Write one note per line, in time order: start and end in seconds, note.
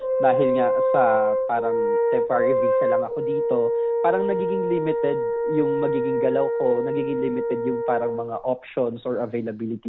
0.00 1.54 C5
1.54 2.29 A#4
2.29 3.06 C5
3.08 8.46 A#4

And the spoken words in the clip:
dahil nga sa parang temporary visa lang ako dito, parang nagiging limited yung magiging galaw ko, nagiging limited yung parang mga options or availability